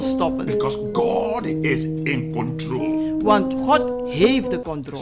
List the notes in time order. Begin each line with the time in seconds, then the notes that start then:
0.00 C4
0.46 G#3
0.94 A#3
1.41 D#3
2.77 D#4
3.25 C4
3.72 B3
4.20 C4
4.41 B3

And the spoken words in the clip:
stoppen. because God is in control. Want God heeft de controle.